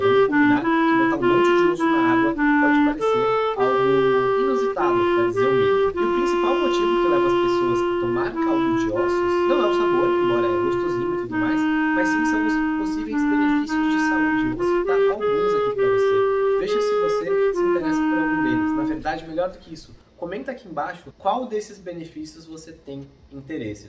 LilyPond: \new Staff \with { instrumentName = "clarinet" } { \time 4/4 \tempo 4 = 101 g'8 d'8 e'4 f'4 e'4 | d'4 a'4 g'2 | f'4 g'4 f'2~ | f'2 e'4 f'4~ |
f'2. dis'4~ | dis'2 d'4 dis'4~ | dis'8 f'8 g'8 gis'4 g'4. | gis'4 g'8 f'8 dis'2 | }